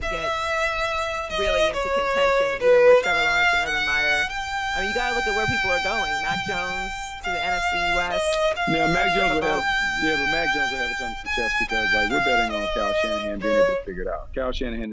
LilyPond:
\new Staff \with { instrumentName = "violin" } { \time 4/4 \tempo 4 = 139 e''2. dis''4 | cis''2 b'4 f''4~ | f''8 fis''4. g''2~ | g''1~ |
g''8. f''2 dis''4 f''16~ | f''4.~ f''16 g''2~ g''16~ | g''2 gis''4 g''4 | f''4 dis''2 cis''4 | }